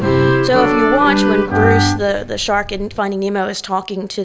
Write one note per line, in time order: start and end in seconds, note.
0.00 0.51 C3
0.00 0.50 E4
0.00 0.50 G4
0.00 0.50 C5
0.50 1.01 F#3
0.50 1.47 D4
0.50 1.00 A4
0.50 0.99 D5
0.99 1.49 G3
0.99 1.49 G4
0.99 1.48 B4
1.47 1.99 G2
1.47 1.96 B3
1.47 1.98 D4
1.47 1.99 G4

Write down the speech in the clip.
Mm-hmm. So if you watch when Bruce the, the shark in Finding Nemo is talking to